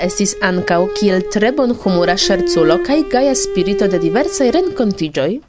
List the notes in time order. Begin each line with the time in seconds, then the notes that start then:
0.00 G#4
1.82 G4
2.20 F4
2.89 G4